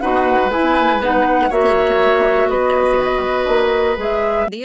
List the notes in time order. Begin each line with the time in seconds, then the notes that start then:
0.00 D#4 F#4 B4 F#5
0.51 E4 G#5
1.00 B3 D#4 F#5
1.49 A#3 F#4 C#5 E5
2.48 B3 B4 D#5
3.47 A#3
3.97 G#3 G#4 E5